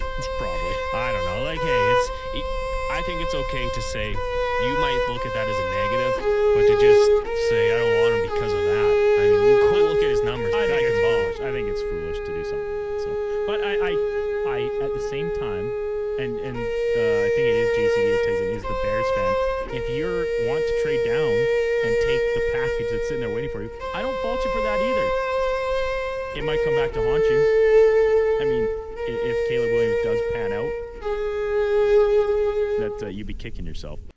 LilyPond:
\new Staff \with { instrumentName = "viola" } { \time 4/4 \tempo 4 = 58 c''4. b'8 c''2 | b'4 c''4 gis'4 ais'4 | gis'2 ais'4 gis'4~ | gis'1 |
ais'2 c''4 ais'4~ | ais'2. c''4~ | c''4. ais'8 a'2 | ais'2 gis'2 | }